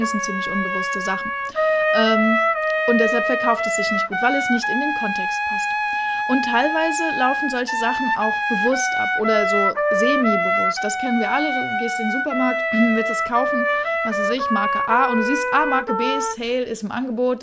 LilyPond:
\new Staff \with { instrumentName = "trumpet" } { \time 4/4 \tempo 4 = 117 cis''2. dis''4 | e''4 dis''2 e''4 | fis''4 gis''2.~ | gis''2. a''4 |
gis''4 fis''4 e''4 d''4 | e''4 fis''2. | e''2 d''4 e''8 d''8 | cis''4 b'2 a'4 | }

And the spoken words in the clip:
Das sind ziemlich unbewusste Sachen. Ähm, und deshalb verkauft es sich nicht gut, weil es nicht in den Kontext passt. Und teilweise laufen solche Sachen auch bewusst ab oder so semi-bewusst. Das kennen wir alle. Du gehst in den Supermarkt, willst es kaufen, was weiß ich, Marke A und du siehst, A, Marke B, Sale ist im Angebot,